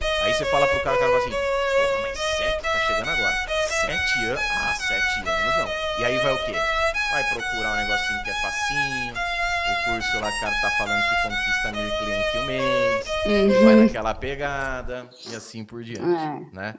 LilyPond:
\new Staff \with { instrumentName = "violin" } { \time 4/4 \tempo 4 = 138 dis''4 cis''4 b'4 cis''4~ | cis''4 dis''4 e''4 fis''4 | dis''8 e''8 fis''4 gis''4 fis''4 | e''4 dis''2 e''4 |
gis''4 fis''2 gis''4~ | gis''4 f''2 fis''8 ais''8 | gis''4 f''4 fis''4 dis''4~ | dis''4 cis''4 dis''4 c''4 | }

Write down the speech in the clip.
Aí você fala pro cara, o cara fala assim, porra, mas sete, tá chegando agora. Sete anos, ah, sete anos não. E aí vai o quê? Vai procurar um negocinho que é facinho, o curso lá, o cara tá falando que conquista mil clientes em um mês, uhum. vai naquela pegada e assim por diante, é, né?